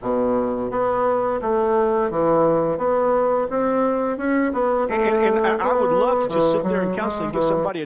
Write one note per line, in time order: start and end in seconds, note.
0.02 0.70 B2
0.70 1.40 B3
1.41 2.10 A3
2.10 2.77 E3
2.77 3.47 B3
3.49 4.17 C4
4.17 4.52 C#4
4.52 4.87 B3
4.88 5.58 A3
5.61 6.28 B3
6.28 6.62 E3
6.62 6.97 F#3
7.01 7.32 G#3
7.32 7.66 E3